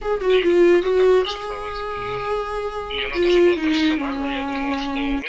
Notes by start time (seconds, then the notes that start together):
0.01 G#4
0.21 F#4
0.42 F4
0.82 F#4
1.25 G#4
3.14 F4
3.56 D#4
3.97 C#4